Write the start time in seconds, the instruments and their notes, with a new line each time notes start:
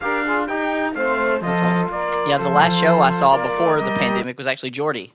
0.00 cello D4, trombone G4, saxophone A#4, trumpet F5
0.25 trombone F4, saxophone G#4
0.44 trombone D#4, cello D#4, saxophone G4, trumpet G5
0.94 cello A3, trombone C4, saxophone C5, trumpet F5
1.41 cello F3, trombone F4, saxophone A4, trumpet D#5
1.88 cello A#3, saxophone A#4, trumpet D5
2.36 cello F3, saxophone A4, trumpet C5
3.30 cello A#3, saxophone A#4, trumpet D5
3.55 cello A3
3.77 cello G3, trombone G4, trumpet D#5